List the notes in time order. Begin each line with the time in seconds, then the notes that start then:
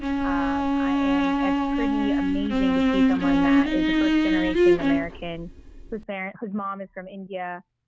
0.00 C#4
2.50 C4
3.21 C#4
3.65 D#4
4.54 F4
4.80 C#4